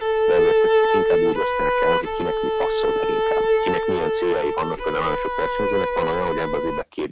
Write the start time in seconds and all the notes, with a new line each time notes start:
0.00 A4
1.35 B4
2.04 A4
4.79 B4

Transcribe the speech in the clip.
de azért ezt inkább úgy osztják el, hogy kinek mi passzol leginkább. Kinek milyen céljai vannak, például nagyon sok versenyzőnek van olyan, hogy ebbe az évben két